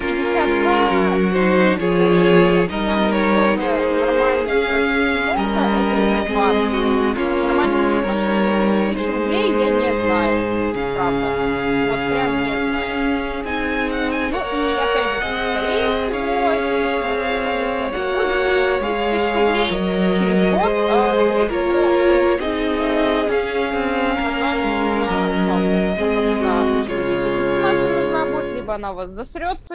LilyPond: <<
  \new Staff \with { instrumentName = "violin" } { \time 4/4 \tempo 4 = 67 ais'4. c''8 cis''4 dis''8 cis''8 | c''4 f''4 dis''2 | cis''2 c''2 | f''2. gis''8 fis''16 gis''16 |
fis''2 f''2 | fis''4 f''4 dis''2 | cis''4 dis''4 f''2 | dis''2 cis''2 | }
  \new Staff \with { instrumentName = "violin" } { \time 4/4 f'4 fis'4 gis'4 ais'4 | gis'2 ais'4 gis'8 fis'8 | f'4 ais'4 gis'2~ | gis'1 |
cis''4 dis''4 cis''2~ | cis''2. c''4 | ais'4 gis'2 ais'4~ | ais'4 gis'8 fis'8 f'2 | }
  \new Staff \with { instrumentName = "viola" } { \time 4/4 cis'4. dis'8 f'4 dis'4~ | dis'4 cis'2 c'4 | cis'4 dis'2. | cis'2. dis'4 |
ais'4 gis'2. | fis'4 gis'4 ais'4 gis'4 | f'4 dis'4 cis'2~ | cis'4 c'4 gis2 | }
  \new Staff \with { instrumentName = "cello" } { \time 4/4 ais8 gis8 fis4 f4 g4 | ais4 cis'4 g4 gis4 | ais8 gis8 g4 gis4 gis,4 | cis2 cis'4 c'4 |
ais4 c'4 cis'4 c'4 | ais4 gis4 fis4 gis4 | ais4 c'4 cis'8 c'8 ais8 gis8 | fis4 gis4 cis2 | }
>>